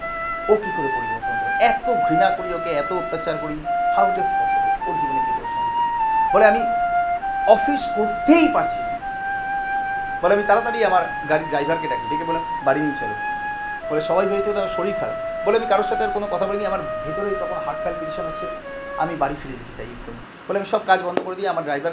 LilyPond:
\new Staff \with { instrumentName = "flute" } { \time 4/4 \tempo 4 = 100 e''4 a''4 g''4 f''4 | e''2 f''4 g''4 | a''4 ais''4 a''8 g''8 f''4 | g''4 f''2 g''4~ |
g''4 gis''2 ais''4~ | ais''4 gis''2 e''4~ | e''2 fis''4 dis''4~ | dis''2. cis''4 | }